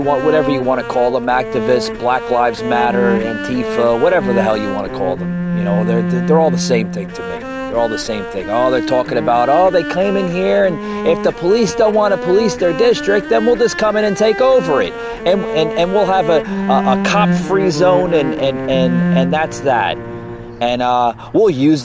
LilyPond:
\new Staff \with { instrumentName = "cello" } { \time 4/4 \tempo 4 = 93 c'4 ais4 a4 ais4 | a8 g8 d'8 a8 ais8 g8 c'8 c8 | f2. ais8 c'8 | d'8 ais8 dis'4 dis8 dis'8 d'8 c'8 |
ais8 gis4 ais4 b4 c'8 | d'8 dis'8 f'8 g'4 c'8 ais8 a8~ | a8 ais8 a8 g4 f8 dis8 d8 | dis8 c8 f4 ais,2 | }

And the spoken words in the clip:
want whatever you want to call them, activists, Black Lives Matter, Antifa, whatever the hell you want to call them, you know, they're they're all the same thing to me. They're all the same thing. Oh, they're talking about, oh, they came in here, and if the police don't want to police their district, then we'll just come in and take over it, and and, and we'll have a, a, a cop free zone, and and and and that's that, and uh, we'll use